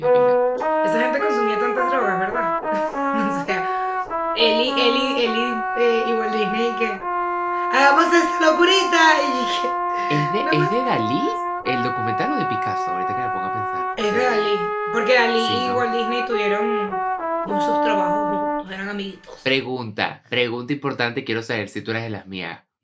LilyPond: \new Staff \with { instrumentName = "trombone" } { \time 4/4 \tempo 4 = 103 b4 dis'4 gis'4 f'8 fis'8 | e'8 dis'8 cis'4 fis'4 e'8 dis'8 | cis'4 fis'2. | f'1~ |
f'1 | fis'1 | gis'2 fis'2 | gis'4 fis'8 e'8 d'2 | }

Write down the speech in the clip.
de pinga. Esa gente consumía tantas drogas, ¿verdad? o sea, Eli, Eli, Eli eh, y Walt Disney que hagamos esta locurita y que ¿Es de, No ¿es de Dalí? ¿El documental o de Picasso? Ahorita que me pongo a pensar. es de Dalí. Porque Dalí Sí, y ¿no? Walt Disney tuvieron muchos trabajos juntos, eran amiguitos. Pregunta, pregunta importante, quiero saber si tú eres de las mías.